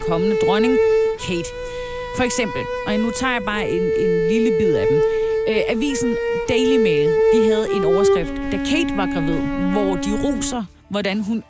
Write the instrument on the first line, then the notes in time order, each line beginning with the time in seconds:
viola
0.00 A4
1.18 B4
3.53 A4
5.88 A#4
6.47 A4
7.65 G4
8.21 C#4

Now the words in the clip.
kommende dronning, Kate. For eksempel, og nu tager jeg bare en, en lille bid af dem. Øh, avisen Daily Mail, de havde en overskrift, da Kate var gravid, hvor de roser, hvordan hun